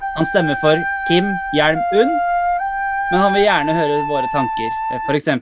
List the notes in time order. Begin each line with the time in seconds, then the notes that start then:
0.00 G5
1.74 F5
2.58 G5
3.46 A5